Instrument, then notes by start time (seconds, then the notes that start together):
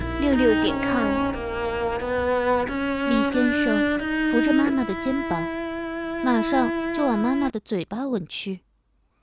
cello
0.00 E4
0.34 D#4
0.67 C#4
1.34 A#3
2.00 B3
2.68 C#4
3.32 D4
3.99 D#4
4.68 E4